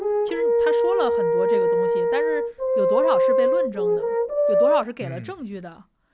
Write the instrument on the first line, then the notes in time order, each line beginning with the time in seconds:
horn
0.00 G#4
0.29 A#4
2.58 C5
3.74 G#4
3.99 A#4
4.29 D5